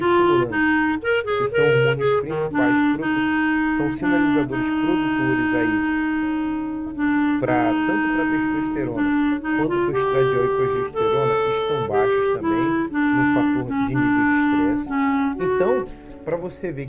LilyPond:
\new Staff \with { instrumentName = "clarinet" } { \time 4/4 \tempo 4 = 121 f'4 dis'4 ais'8 gis'8 ais'4 | gis'8 dis8 d'4 dis'2 | d'4 dis'2.~ | dis'2 d'4 dis'4~ |
dis'2 d'4 dis'8 f'8 | g'2 a'2 | g'4 e'4 d'4. cis'8 | d'2 cis'4 fis'4 | }